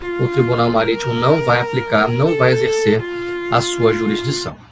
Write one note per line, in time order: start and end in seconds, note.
0.01 0.76 F4
0.76 2.25 A#4
2.25 2.99 A4
2.99 4.49 F4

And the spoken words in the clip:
o Tribunal Marítimo não vai aplicar, não vai exercer a sua jurisdição,